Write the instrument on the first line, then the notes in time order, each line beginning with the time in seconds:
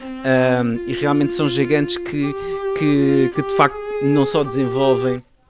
viola
0.00 C4
0.74 F4
2.21 G4
2.95 F4
3.33 G4
3.69 G#4
4.44 G4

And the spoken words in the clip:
Um, e realmente são gigantes que, que, que de facto não só desenvolvem,